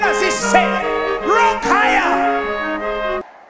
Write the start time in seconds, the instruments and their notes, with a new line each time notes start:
0.00 bassoon G#3, clarinet G#4, oboe C5, flute D#5
0.40 bassoon G3, clarinet A#4, oboe A#4
0.62 oboe C5
0.80 bassoon D#3, clarinet G#4, oboe C#5
1.03 clarinet G4
1.18 bassoon G#3, clarinet G#4, oboe C5
1.61 bassoon A#3, clarinet C#4, oboe A#4, flute F#5
1.79 bassoon C4, clarinet D#4
1.99 bassoon C#4, clarinet F4, oboe G#4, flute F5
2.10 clarinet F#4
2.21 clarinet G#4, oboe C#5
2.42 bassoon G#3, flute D#5
2.59 clarinet D#4
2.80 clarinet G#4, oboe C5
3.04 clarinet F#4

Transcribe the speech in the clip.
does he say? Rock higher.